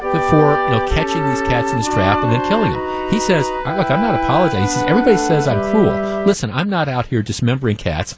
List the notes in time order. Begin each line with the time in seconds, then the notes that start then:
0.00 B3 G4 D5 G5
0.89 C#4 A4 A5
1.80 D4 F#4 D5
2.27 C5
2.70 D#4 B4 A#5
3.63 E4 G5
4.54 B3 D4 F#5
5.01 A3
5.45 G3 G4 E5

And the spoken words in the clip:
for you know catching these cats in his trap and then killing them. He says, "Look, I'm not apologizing." He says, "Everybody says I'm cruel. Listen, I'm not out here dismembering cats.